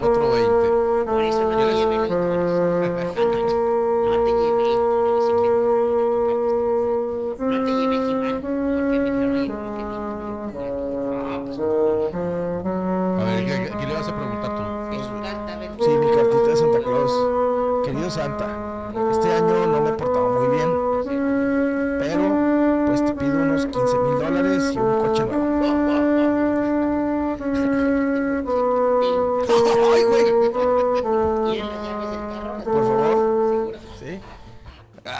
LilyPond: \new Staff \with { instrumentName = "bassoon" } { \time 4/4 \tempo 4 = 57 ais4 a4 f4 ais4~ | ais2. c'4 | cis'4 gis4 cis4 dis8 f8 | fis4 gis2 ais4 |
b4 gis4 a4 b4 | cis'4 d'4 cis'8 b8 cis'8 a8 | d'2 cis'4 b4 | ais4 b8 a8 gis4 a4 | }